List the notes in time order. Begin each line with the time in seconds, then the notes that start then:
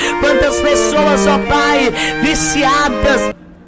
0.00 A#3 D4 F4 A#4
0.23 D#4 C5
0.46 F4 A#4 D5
0.70 A3
0.94 G3 G4 D#5
1.42 A#3 D4 F5
1.90 D#3 D#4 G5
2.85 G#3 C5 D#5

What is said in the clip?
Quantas pessoas, ó Pai, viciadas,